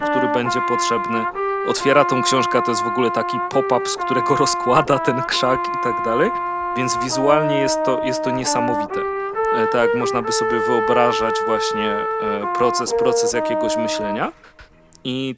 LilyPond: \new Staff \with { instrumentName = "trombone" } { \time 4/4 \tempo 4 = 135 d'4 f'2 g'4 | f'1 | g'4 f'2 e'4 | f'1 |
dis'2. d'4 | g'4 a'4 ais'8 g'8 a'4~ | a'1 | f'4 ais4 dis'2 | }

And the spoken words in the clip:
który będzie potrzebny. Otwiera tą książkę, to jest w ogóle taki pop-up, z którego rozkłada ten krzak i tak dalej. Więc wizualnie jest to, jest to niesamowite. E, tak, można by sobie wyobrażać właśnie e, proces, proces jakiegoś myślenia. I